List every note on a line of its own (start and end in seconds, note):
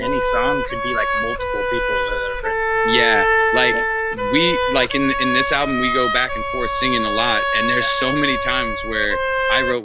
0.00 0.68 B4
0.68 1.38 C#5
1.38 2.43 B4
2.43 4.17 A4
4.17 4.86 B4
4.89 5.59 C#5
5.60 6.28 D#5
6.28 9.07 C#5
9.09 9.74 C5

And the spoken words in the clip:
any song could be like multiple people that have written. yeah like Yeah. we like in in this album we go back and forth singing a lot and there's Yeah. so many times where i wrote